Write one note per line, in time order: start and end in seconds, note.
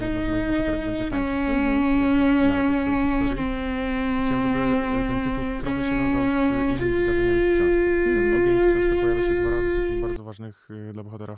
0.00 1.11 D#4
1.11 3.36 C#4
3.36 5.62 C4
5.64 6.78 C#4
6.79 10.16 F4